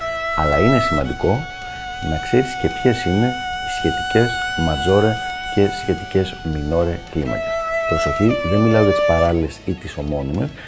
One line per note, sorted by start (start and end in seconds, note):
0.00 1.03 E5
1.04 7.25 F#5
7.26 8.28 E5
8.28 9.32 D5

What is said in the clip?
Αλλά είναι σημαντικό να ξέρεις και ποιες είναι οι σχετικές ματζόρε και σχετικές μινόρε κλίμακες. Προσοχή, δεν μιλάω για τις παράλληλες ή τις ομώνυμες,